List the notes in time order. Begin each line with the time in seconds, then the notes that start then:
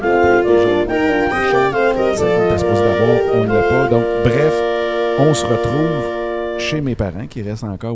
0.00 A3 C4 F4 F5
0.43 A#3 D5
0.65 D4
0.86 D#4 A#4 G5
1.07 D4 F4
1.31 C4 G4 D#5
1.49 A#3 D5
1.71 A3 C4 C5 F5
1.95 G3 A#4 D#5
2.16 F3 F4 A4 D5
2.38 D#5
2.57 A#3 A#4 D5
3.01 A3 G4
3.26 G3 D#5
3.46 A3 F4 C5 F5
3.88 A#3 A#4 D5